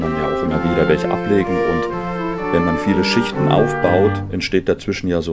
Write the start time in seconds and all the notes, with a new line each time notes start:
0.00 C4 G4 E5
0.49 F3 A4 F5
0.95 F4 C5
1.42 A#3 A#4 D5
1.89 F3 A4 C5
2.15 E4
2.37 F#3 D4 D5
2.85 G3 A#4
3.10 G4
3.31 D3 C4 F#4 A4
3.55 A#3 G4
3.81 G2 D4